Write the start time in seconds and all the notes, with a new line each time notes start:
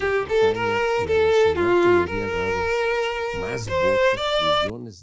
0.00 G4
0.28 A4
0.54 A#4
1.07 A4
1.55 F4
2.06 A#4
3.68 C5
4.16 D5